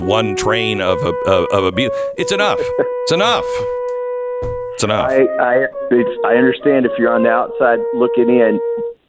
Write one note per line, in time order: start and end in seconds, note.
0.00 0.84 F#4
0.84 1.71 B4
1.72 2.15 C#5
2.16 4.85 B4
4.85 5.71 D#5
5.71 5.93 C#5
5.94 6.15 B4
6.15 6.58 A#4
6.60 6.82 D#5
6.84 7.01 C#5
7.01 7.44 C5
7.46 8.97 A#4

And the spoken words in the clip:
one train of of, of abuse. It's enough. It's enough. It's enough. I I I understand if you're on the outside looking in,